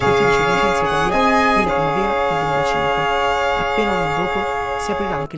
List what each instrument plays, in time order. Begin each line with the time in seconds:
0.00 tuba C#3, saxophone G#4, flute C#5, violin F5
0.53 tuba C#4
0.85 violin F#5
1.09 tuba C4, flute D#5, violin G#5
1.65 tuba C#4, flute C#5, violin F5